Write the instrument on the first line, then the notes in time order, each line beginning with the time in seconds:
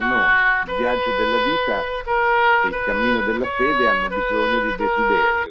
oboe
0.00 F#4
0.67 B4
2.06 A#4
2.71 B4
3.43 C#5
4.10 B4
4.78 A#4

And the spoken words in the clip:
noi. Il viaggio della vita e il cammino della fede hanno bisogno di desiderio,